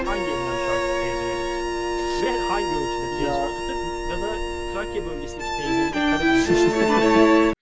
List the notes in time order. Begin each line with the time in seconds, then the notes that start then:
0.00 A#3 F4 C#5 A#5
1.63 D5
5.39 A5
5.65 E4
5.92 D4 G5
6.20 E4
6.45 A3 F4 A5
6.72 E4 C#5
6.87 D4 B4
7.01 E4 C#5